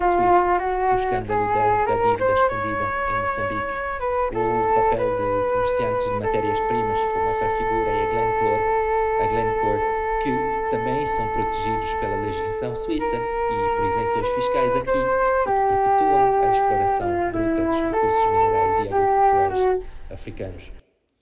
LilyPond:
\new Staff \with { instrumentName = "flute" } { \time 4/4 \tempo 4 = 97 f'4 fis'4 gis'4 ais'8 c''8 | cis''2~ cis''8 b'8 a'4 | b'2 a'2~ | a'1~ |
a'1~ | a'4 ais'2 b'4 | c''4 g'2~ g'8 f'8 | e'4 a'4. g'4 fis'8 | }